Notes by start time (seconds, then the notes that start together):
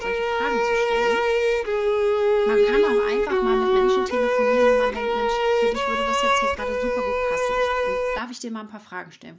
0.00 A#4
1.65 G#4
3.29 F#4
4.09 B4
4.94 A#4
5.74 C#5
6.58 B4